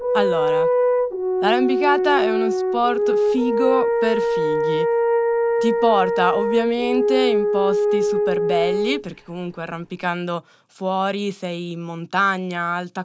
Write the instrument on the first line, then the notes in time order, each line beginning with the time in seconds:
horn
0.00 B4
1.11 F#4
2.83 G#4
3.37 A#4
6.77 G#4